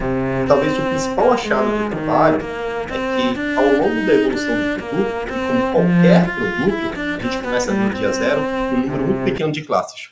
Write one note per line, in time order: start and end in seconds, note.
0.00 0.46 C3
0.46 1.18 C4
1.20 1.44 A#3
1.44 1.92 G#3
1.92 2.40 D#3
2.40 2.88 A#3
2.89 3.35 C4
3.35 3.82 D4
3.82 4.30 D#4
4.33 4.79 D4
4.79 5.27 A#3
5.29 5.76 C4
5.76 6.24 F3
6.25 6.69 F4
6.69 6.93 E4
6.95 7.19 D4
7.22 7.44 C4
7.44 7.67 B3
7.67 7.91 G3
7.92 8.87 C4
8.87 9.35 C3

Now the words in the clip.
talvez o principal achado do trabalho é que ao longo da evolução do produto, e como qualquer produto, a gente começa ali no dia zero com um número muito pequeno de classes.